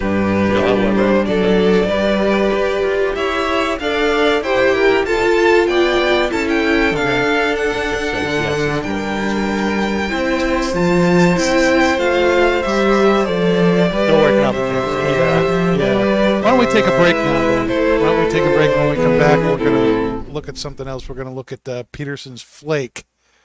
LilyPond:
<<
  \new Staff \with { instrumentName = "violin" } { \time 4/4 \tempo 4 = 95 b'4. c''8 d''2~ | d''4 e''4 f''4 g''4 | a''4 g''4 a''16 g''8. f''4 | fis''2 g''2~ |
g''4 a''4 g''4 f''4 | e''4 d''2 e''4~ | e''4 d''4 e''2 | c''8 b'8 c''4 b'4 a'4 | }
  \new Staff \with { instrumentName = "violin" } { \time 4/4 g'2 a'4 b'4~ | b'4 cis''4 d''4 c''8 ais'8 | a'4 d''4 a'2~ | a'2 ais'2 |
c''1~ | c''2 b'4 c''4~ | c''4 b'4 c''4 b'4 | a'2 gis'4 e'4 | }
  \new Staff \with { instrumentName = "viola" } { \time 4/4 d'2. g'4~ | g'2 a'4 g'4 | f'2 e'4 d'4~ | d'1 |
e'4 f'4 e'4 f'4 | g'4 a'4 g'2~ | g'2. e'4~ | e'4 f'8 d'8 b8 c'16 d'16 c'4 | }
  \new Staff \with { instrumentName = "cello" } { \time 4/4 g,4 g4 fis4 g4 | g'8 f'8 e'4 d'4 e'4 | f'4 b4 cis'4 d'4~ | d'4 d4 g2 |
c'4 f4 c'4 a4 | g4 f4 g4 c8 d8 | e8 f8 g4 c4 gis4 | a4 d4 e4 a,4 | }
>>